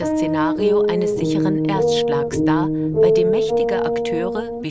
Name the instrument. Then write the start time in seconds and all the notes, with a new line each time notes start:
tuba
0.00 D#4
0.57 G#3
1.17 D#3
1.73 A#3
2.34 D#3
2.94 A3
3.48 A#3